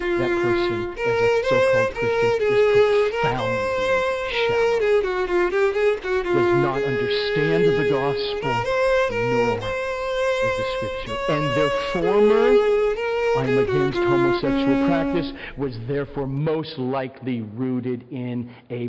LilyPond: \new Staff \with { instrumentName = "violin" } { \time 4/4 \tempo 4 = 125 f'2 ais'4 c''4 | ais'4 gis'4. ais'8 c''4~ | c''4 ais'4 gis'8 fis'8 f'8 g'8 | gis'8 fis'8 f'4 gis'2~ |
gis'4. ais'8 c''4 ais'4 | c''2. cis''4~ | cis''4 gis'2 ais'4 | gis'8 fis'8 f'4 cis'2 | }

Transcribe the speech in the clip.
That person, as a so called Christian, is profoundly shallow does not understand the gospel nor the scripture. And their former, I am against homosexual practice, was therefore most likely rooted in a